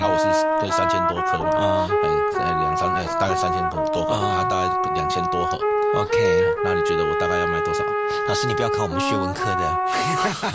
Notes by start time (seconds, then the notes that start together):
0.00 D#4
0.68 E4
1.16 F#4
1.42 D#4
1.88 G#4
2.34 F#4
3.05 E4
3.28 F#4
3.73 D#4
4.20 F#4
5.60 G#4
6.08 A#4
6.56 G#4
8.90 C#4
9.37 F#4